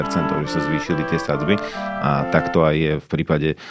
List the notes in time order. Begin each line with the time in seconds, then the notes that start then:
0.00 G3 C#4 E4 A4
0.41 F3 D4 A4 D5
0.83 E3 E4 G4 C#5
1.27 D3 A3 F4 D5
1.69 G3 A#3 G4 E5
2.12 F3 C4 A4 F5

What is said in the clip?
že sa zvýšili tie sadzby a tak to aj je v prípade